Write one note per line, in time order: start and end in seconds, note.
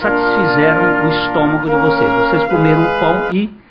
0.00 1.64 A#2
0.00 1.67 D4
0.00 1.67 F4
0.00 1.67 A#4
1.64 2.48 A#3
1.64 2.47 C#4
1.64 2.48 A#4
1.64 3.32 F5
2.47 3.32 G#3
2.47 3.31 G#4
2.47 3.32 B4